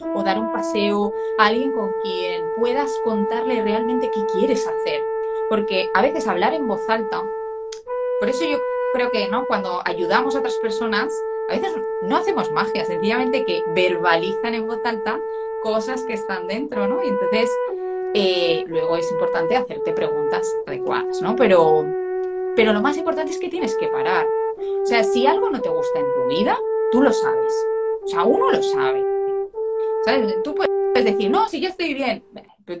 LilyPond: \new Staff \with { instrumentName = "horn" } { \time 4/4 \tempo 4 = 61 e'4 a'2.~ | a'1 | b'2 a'2~ | a'1~ |
a'4 b'4 fis'4 b'4 | a'4 fis'2. | a'4 g'4 b'4 a'4~ | a'8 g'4. a'4 g'4 | }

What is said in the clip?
o dar un paseo a alguien con quien puedas contarle realmente qué quieres hacer. Porque a veces hablar en voz alta, por eso yo creo que, ¿no? Cuando ayudamos a otras personas, a veces no hacemos magia, sencillamente que verbalizan en voz alta cosas que están dentro, ¿no? Y entonces, eh, luego es importante hacerte preguntas adecuadas, ¿no? Pero, pero lo más importante es que tienes que parar. O sea, si algo no te gusta en tu vida, tú lo sabes. O sea, uno lo sabe. ¿Sabes? Tú puedes decir, no, si ya estoy bien, pero